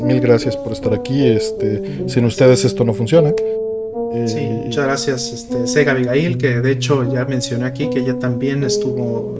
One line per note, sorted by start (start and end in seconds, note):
0.00 0.39 D4
0.43 0.81 C#4
0.82 1.19 B3
1.19 1.57 A3
1.57 1.96 G3
1.98 2.36 F#3
2.36 3.13 G3
3.15 3.93 A3
3.93 5.49 A#3
5.49 6.26 B3
6.26 7.03 B2
7.03 7.80 C#4
7.80 8.58 B3
8.60 9.36 G#3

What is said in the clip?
mil gracias por estar aquí. Este, sin ustedes esto no funciona. sí, muchas gracias, este, Sega Abigail, que de hecho ya mencioné aquí que ella también estuvo